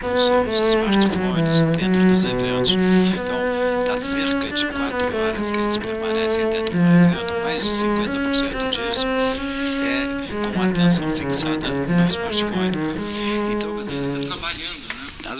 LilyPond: \new Staff \with { instrumentName = "cello" } { \time 4/4 \tempo 4 = 134 b4 a4 g8 fis8 e4 | fis4 b,4 fis4 b4~ | b4 cis'4 d'8 cis'8 b8 a8 | gis4 a2 f4 |
ais4 gis4 cis'4 c'8 ais8 | c'4 cis'2 gis8 fis8 | f8 dis8 cis8 dis8 cis8 f8 ais8 gis8 | fis8 dis8 gis2 cis4 | }